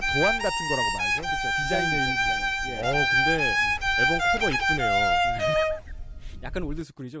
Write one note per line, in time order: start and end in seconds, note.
0.00 0.39 G5
0.39 0.99 A#5
0.99 1.19 G#5
1.23 2.83 G5
2.83 2.92 F5
2.92 3.37 G5
3.37 3.77 G#5
3.81 4.19 G5
4.19 4.39 F5
4.40 4.50 G5
4.52 4.60 G#5
4.60 4.79 G5
4.79 5.38 F5
5.38 5.78 D#5